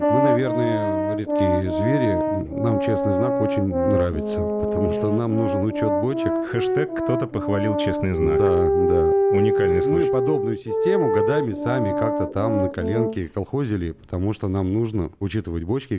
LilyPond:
\new Staff \with { instrumentName = "horn" } { \time 4/4 \tempo 4 = 146 d'4 dis'2 d'4 | dis'2 cis'2~ | cis'4 c'4 gis2~ | gis8. cis'4 d'4 e'4 fis'16~ |
fis'8. e'4 d'2 g'16~ | g'1~ | g'2 a'2 | d'2 cis'4 a4 | }